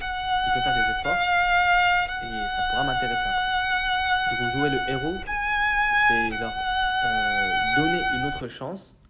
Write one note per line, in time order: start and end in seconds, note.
0.00 1.04 F#5
1.04 2.08 F5
2.08 5.23 F#5
5.26 6.31 G#5
6.31 8.41 F#5